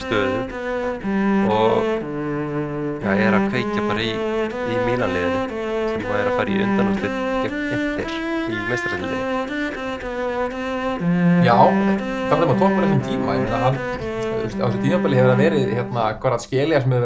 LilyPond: \new Staff \with { instrumentName = "cello" } { \time 4/4 \tempo 4 = 120 c'4 b4 g4 a4 | d2 g4 gis4 | a4 b4 c'4 a4 | b4 g4 c'4 d'4 |
e'4 f'4 c'4 d'8 c'8 | b4 c'4 f4 g4 | c'4 g4 c4 c'8 b8 | a4 g2. | }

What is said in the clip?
stöðu og já, er að kveikja bara í, í Mílanliðinu sem er að fara í undanúslit gegn Inter í mestraröldinni já talað um að toppar þessum tíma ég meina hann, á þessu tímabili hefur það verið hérna Gorat Skelja sem hefur